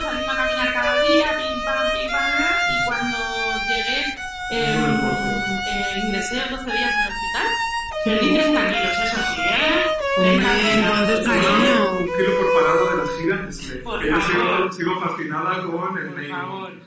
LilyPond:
\new Staff \with { instrumentName = "violin" } { \time 4/4 \tempo 4 = 144 dis''2 d''4 dis''4~ | dis''4 f''2 g''4~ | g''2 fis''2~ | fis''1 |
gis''4 ais''2 dis''4~ | dis''4 f''4 fis''8 f''8 dis''4 | cis''4 fis''8 e''8 dis''4 cis''4~ | cis''4 b'2. | }